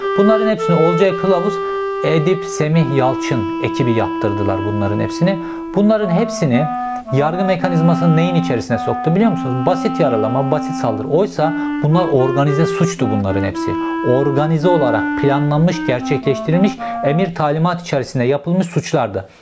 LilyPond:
\new Staff \with { instrumentName = "clarinet" } { \time 4/4 \tempo 4 = 111 g'4 a'4 g'2~ | g'4 e'2.~ | e'2. a4 | b4 a8 b8 c'2 |
b4 c'2.~ | c'4 d'4 e'8 f'8 g'4 | c'8 d'8 e'2 d'4~ | d'4 dis'8 c'8 a8 c'8 ais4 | }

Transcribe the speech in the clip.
Bunların hepsini Olcay Kılavuz Edip Semih Yalçın ekibi yaptırdılar bunların hepsini. Bunların hepsini yargı mekanizmasını neyin içerisine soktu biliyor musunuz? Basit yaralama, basit saldırı. Oysa bunlar organize suçtu bunların hepsi. Organize olarak planlanmış, gerçekleştirilmiş, emir talimat içerisinde yapılmış suçlardı.